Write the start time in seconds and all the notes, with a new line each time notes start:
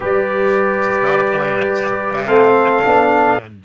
0.00 G3 G4 B4 D5
2.26 A3 C4 A4 F5
2.83 B3 D4